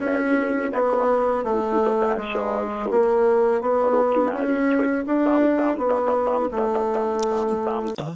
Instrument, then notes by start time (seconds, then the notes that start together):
bassoon
0.00 C#4
0.72 B3
1.44 A3
2.17 G#3
2.90 A#3
3.61 B3
4.32 C#4
5.06 D4
5.77 B3
6.51 A3